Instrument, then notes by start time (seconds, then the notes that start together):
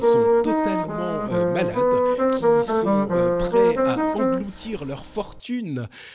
bassoon
0.00 A#3
0.44 D#4
0.87 G#3
1.30 F3
1.73 B3
2.17 C4
2.41 A#3
2.67 A3
2.84 G3
3.09 F3
3.51 A#3
3.75 C4
3.95 D#4
4.17 C4